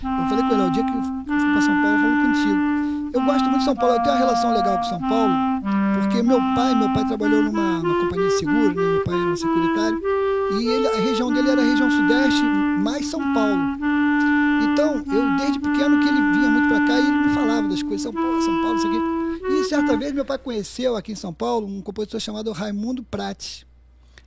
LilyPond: \new Staff \with { instrumentName = "clarinet" } { \time 4/4 \tempo 4 = 96 c'2 d'2~ | d'4 c'4 ais2 | c'4 g4 c'4. d'8 | e'8 f'8 g'8 d'8 g'8 f'8 e'4 |
g'4 a'4 d'2~ | d'4 cis'4 d'2 | cis'4 d'2.~ | d'4 e'2 fis'8 d'8 | }